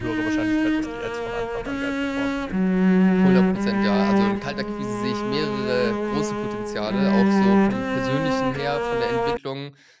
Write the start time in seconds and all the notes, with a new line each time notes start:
0.00 D#4
0.83 A#3
1.65 C#4
2.51 F#3
3.55 G3
4.35 G#3
6.89 G3
7.71 C4
8.55 A#3